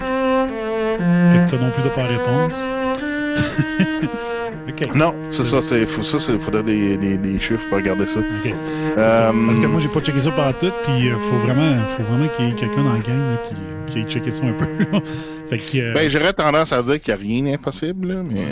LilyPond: \new Staff \with { instrumentName = "cello" } { \time 4/4 \tempo 4 = 120 c'4 a4 f4 ais4 | b4 c'4 d'4 dis'4 | ais4 dis2.~ | dis2. dis'4~ |
dis'4 dis4 gis2 | cis'8 c'8 ais4 gis4 cis'8 c'8 | ais4 gis4 ais4 dis4~ | dis1 | }